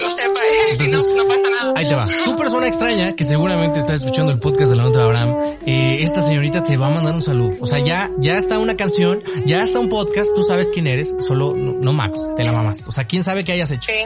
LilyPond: \new Staff \with { instrumentName = "horn" } { \time 4/4 \tempo 4 = 150 f'8 g'8 a'4 g'2 | c'8 d'8 e'2. | d'2 c'4 g'4 | a'4 d'4 e'4 d'4 |
e'4 d'8 e'8 fis'4 b4 | fis'2 gis'4 fis'4~ | fis'4 gis'2 fis'4~ | fis'2 dis'2 | }